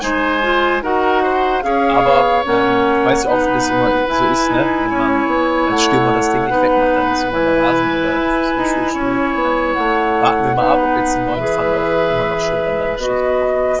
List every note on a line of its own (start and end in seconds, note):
0.00 0.81 G#3
0.00 0.41 D#4
0.00 0.83 C5
0.00 0.81 G#5
0.41 0.82 F4
0.81 1.62 D#4
0.81 1.62 F#4
0.81 1.22 A#4
0.81 1.62 F#5
1.22 1.63 C5
1.62 2.03 C#4
1.62 2.43 G#4
1.62 3.26 C#5
1.62 2.43 F5
2.03 2.43 B3
2.44 3.24 A#3
2.44 3.25 C#4
2.44 4.08 F#5
3.24 4.05 B3
3.24 4.06 D#4
3.24 4.88 B4
4.06 6.48 E4
4.06 4.47 E4
4.06 5.69 G#5
4.47 4.88 D#4
4.89 5.27 C#4
4.89 6.49 C#5
5.27 5.67 B3
5.69 6.50 A3
5.69 7.31 F#5
6.48 7.31 B3
6.48 7.30 D#4
6.48 8.93 B4
7.30 8.12 E3
7.30 10.54 E4
7.30 9.73 G#5
8.13 8.53 E4
8.57 8.94 D#4
8.93 9.34 C#4
8.93 10.56 C#5
9.34 9.75 B3
9.73 10.55 A3
9.73 11.35 F#5
10.55 11.36 B3
10.55 11.37 D#4
10.55 13.79 B4
11.35 12.97 E3
11.35 12.99 G#4
11.35 12.97 E5
12.97 13.78 B3
12.97 13.79 F#4
12.97 13.79 D#5